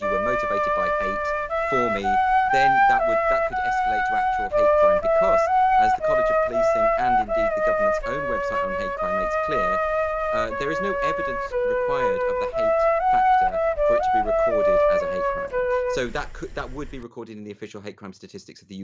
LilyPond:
\new Staff \with { instrumentName = "flute" } { \time 4/4 \tempo 4 = 120 d''2. e''4 | fis''4 g''4 e''4 fis''4~ | fis''4 d''4 e''4 fis''4 | dis''4 e''4 fis''8 e''8 dis''4 |
cis''2 dis''2~ | dis''4 cis''2 b'4~ | b'4 e''4 fis''4 e''8 d''8 | fis''8 e''8 d''4 cis''4 b'4 | }